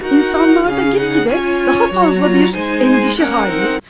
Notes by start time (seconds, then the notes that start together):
0.00 D#4 F#4 A#4 F#5
0.64 C#3 C#4 G#4 F5
0.95 D#4 F#5
1.28 C#4 F4 C#5 G#5
1.90 F#3 F#4 A#5
2.21 F4
2.52 G#3 D#4 C5 G#5
3.16 A#3 C#4 A#4 F#5
3.47 C4 D#4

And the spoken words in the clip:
insanlarda gitgide daha fazla bir endişe hali,